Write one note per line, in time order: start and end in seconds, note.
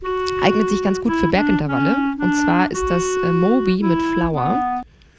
0.01 1.05 F#4
1.05 1.32 E4
1.34 1.61 D4
1.65 2.16 C#4
2.16 2.70 D4
2.71 3.78 F#4
3.78 4.32 E4
4.32 4.83 B3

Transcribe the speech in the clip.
eignet sich ganz gut für Bergintervalle. Und zwar ist das äh, Moby mit Flower.